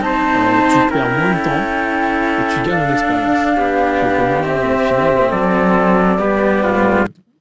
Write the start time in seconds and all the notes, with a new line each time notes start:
0.00 C4 D#4 C5 A5
0.89 C#4 E4 A#4 G5
1.34 A4
2.69 D4 F5
3.56 B3 G4
4.42 C4 E5
5.30 F#3 A4 D5
6.18 G3 B3 G4
6.63 F4